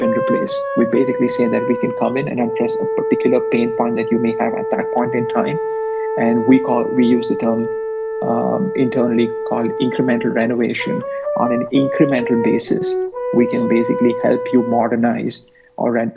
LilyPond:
\new Staff \with { instrumentName = "horn" } { \time 4/4 \tempo 4 = 128 c''4 cis''4 b'2~ | b'4 a'2.~ | a'1~ | a'1~ |
a'1~ | a'2. b'8 cis''8 | d''4 cis''4 ais'4 fis'4 | b'1 | }